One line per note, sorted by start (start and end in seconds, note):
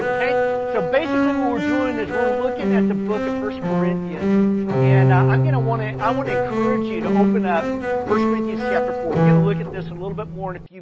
0.00 1.03 B3
1.03 1.55 C#4
1.56 2.08 D4
2.08 2.60 B3
2.60 3.11 G3
3.11 3.62 C4
3.62 4.14 F3
4.20 4.71 G3
4.71 5.99 C3
5.99 6.25 C4
6.28 6.50 B3
6.50 7.02 A3
7.04 7.56 G3
7.58 7.81 C4
7.81 8.07 B3
8.09 8.58 A3
8.58 9.10 B3
9.14 9.66 E3